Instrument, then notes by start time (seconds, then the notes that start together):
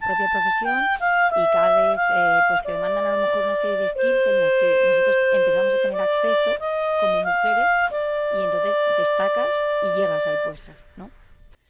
clarinet
0.00 A5
0.64 G5
0.99 F5
1.30 E5
1.95 F5
2.64 D5
3.95 C5
5.92 D5
6.59 D#5
7.24 F5
7.90 D5